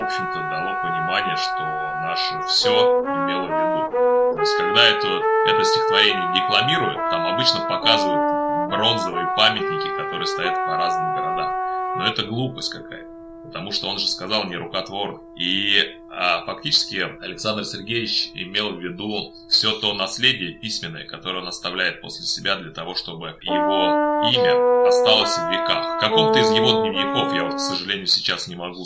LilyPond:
\new Staff \with { instrumentName = "trombone" } { \time 4/4 \tempo 4 = 69 fis'2. b8 cis'8 | dis'8 b8 gis'4 a'4 fis'4 | e'4 d'4 e'8 fis'8 g'4 | fis'2 e'2~ |
e'1~ | e'1~ | e'2. d'4 | b4 e'4 a4 cis'4 | }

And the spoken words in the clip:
в общем-то, дало понимание, что наше все имело в виду. То есть, когда это, это стихотворение декламируют, там обычно показывают бронзовые памятники, которые стоят по разным городам. Но это глупость какая-то потому что он же сказал не рукотвор. И а, фактически Александр Сергеевич имел в виду все то наследие письменное, которое он оставляет после себя для того, чтобы его имя осталось в веках. В каком-то из его дневников, я вот, к сожалению, сейчас не могу